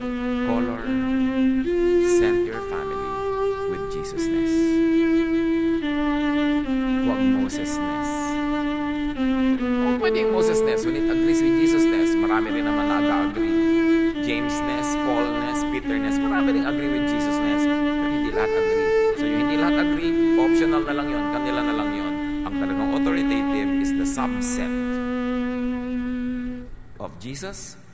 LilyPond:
\new Staff \with { instrumentName = "viola" } { \time 4/4 \tempo 4 = 72 b4 c'4 f'4 g'4~ | g'4 e'2 d'4 | c'4 d'2 c'8 b8 | a4 e'2 d'4 |
e'4 d'2 cis'4 | d'2 a'4 d'4 | e'4 d'2 cis'4~ | cis'4 b2. | }